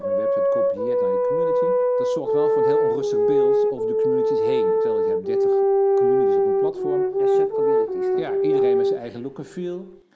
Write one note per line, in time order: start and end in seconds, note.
0.00 0.75 C#5
0.76 2.24 B4
2.24 2.98 A4
2.98 3.73 G#4
3.76 5.24 A4
5.24 6.74 G4
6.74 7.11 F#4
7.11 7.49 G4
7.49 7.87 A4
7.87 8.25 F#4
8.25 9.00 G4